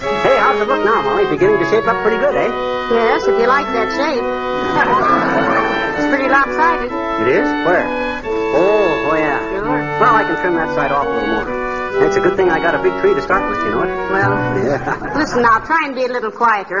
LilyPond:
<<
  \new Staff \with { instrumentName = "oboe" } { \time 4/4 \tempo 4 = 131 e''4 dis''2 cis''4~ | cis''4 dis''2 e''4~ | e''4 dis''2 e''8 fis''8 | g''4 fis''8 e''8 d''4 e''4 |
fis''4 gis''4 a''2~ | a''4 fis''2~ fis''8 g''8 | fis''4 d''4 e''4 fis''4 | e''4 d''4 cis''4 b'4 | }
  \new Staff \with { instrumentName = "oboe" } { \time 4/4 cis''4. c''16 ais'16 c''4 gis'4 | ais'4 b'2. | a'4 b'2 a'4~ | a'2 b'4 a'4~ |
a'4 b'4 cis''2~ | cis''4 a'2 b'4 | cis''4 b'2 ais'4~ | ais'4 b'4. ais'8 fis'4 | }
  \new Staff \with { instrumentName = "saxophone" } { \time 4/4 gis'4. dis'8 gis'8 fis'8 e'4 | fis'2. g'4 | fis'8 e'8 fis'2 e'4~ | e'4 d'8 e'8 fis'4 e'4 |
d'2 e'2~ | e'4 d'2. | cis'4 fis'4 g'4 cis'4~ | cis'4 d'8 e'8 fis'8. e'16 d'4 | }
  \new Staff \with { instrumentName = "tuba" } { \time 4/4 cis'4 gis2 cis4 | fis4 b4. a8 g4 | c'4 b2 c'4 | cis'4 d'4 b4 cis'4 |
d'4 b4 a2~ | a4 d4 d'4 b4 | ais4 b4 g4 fis4~ | fis4 b4 fis4 b,4 | }
>>